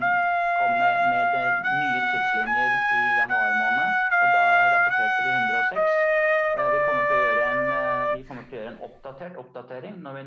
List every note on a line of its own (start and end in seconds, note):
0.00 1.63 F5
1.63 2.45 F#5
2.45 3.28 G#5
3.28 4.10 F#5
4.10 4.90 F5
4.90 5.72 F#5
5.75 6.57 D#5
6.57 8.21 D5